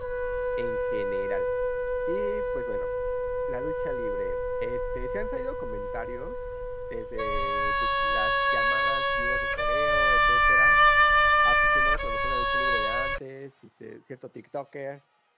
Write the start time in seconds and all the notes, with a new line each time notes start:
0.00 B4
7.17 C#5
9.57 D5
11.98 C#5